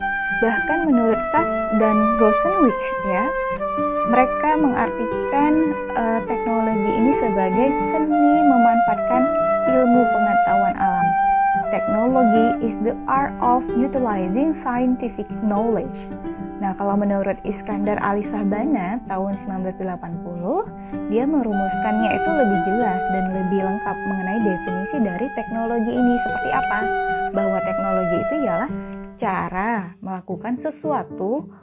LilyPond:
\new Staff \with { instrumentName = "flute" } { \time 4/4 \tempo 4 = 67 g''4 e''4 d''4 c''4 | d''4 b'2 a'4~ | a'4 f''4 e''4 f''4 | g''4 e''8 f''8 g''2~ |
g''1~ | g''1 | fis''2 gis''2~ | gis''4 fis''4. e''4. | }